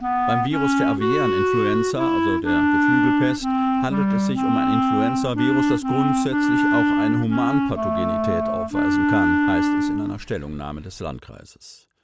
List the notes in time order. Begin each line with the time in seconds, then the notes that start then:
0.00 B3
0.49 C#4
0.97 F#4
1.94 E4
2.42 D4
3.39 C4
3.87 G3
4.34 C4
5.33 D4
5.80 C4
6.28 D4
7.26 C#4
7.73 A3
8.70 D4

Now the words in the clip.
Beim Virus der aviären Influenza, also der Geflügelpest, handelt es sich um ein Influenza-Virus, das grundsätzlich auch eine Humanpathogenität aufweisen kann, heißt es in einer Stellungnahme des Landkreises.